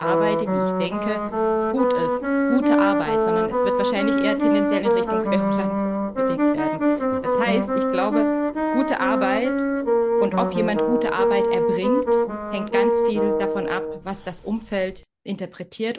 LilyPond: \new Staff \with { instrumentName = "bassoon" } { \time 4/4 \tempo 4 = 137 e4 fis4 gis4 a4 | b4 cis'4 d'4 a4 | b4 cis'4 d'4 ais8 a8 | g2 c'8 d'8 dis'8 d'8 |
c'8 b8 g8 c'4 d'4 dis'8~ | dis'8 c'4 cis'4 ais4 fis8 | f8 dis4 ais4. b8 ais8 | gis4 ais4 dis2 | }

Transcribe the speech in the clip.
arbeite, wie ich denke, gut ist, gute Arbeit, sondern es wird wahrscheinlich eher tendenziell in Richtung Querulanz ausgelegt werden. Hm. Das heißt, ich glaube, gute Arbeit und ob jemand gute Arbeit erbringt, hängt ganz viel davon ab, was das Umfeld interpretiert